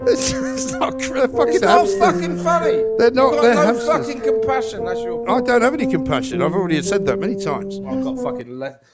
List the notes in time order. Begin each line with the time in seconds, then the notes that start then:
0.00 C4
1.33 A#3
1.62 G#3
1.83 G3
2.09 F3
2.60 A3
3.18 A#3
4.20 A3
4.77 A#3
5.27 B3
5.78 C4
6.32 F3
6.84 G3
7.89 C4
8.16 B3